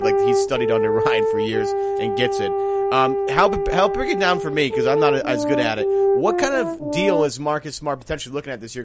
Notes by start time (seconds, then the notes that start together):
0.00 G4
0.53 A4
1.52 G4
4.69 A4
5.22 D4
5.76 G4
6.23 F4
6.51 E4
6.79 D4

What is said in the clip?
Like he's studied under Ryan for years and gets it. Um, help help break it down for me because I'm not as good at it. What kind of deal is Marcus Smart potentially looking at this year?